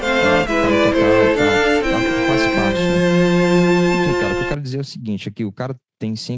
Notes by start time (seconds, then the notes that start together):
0.00 A3 C4 C5 F5
0.22 D4
0.46 G#3 E4 B4 E5
0.70 D5
0.92 A3 A4 C5
1.35 D4 F5
1.80 C4 E4 C5 G5
2.07 A#3
2.27 A3
2.53 G3
2.74 F3 F4 A5
4.08 F4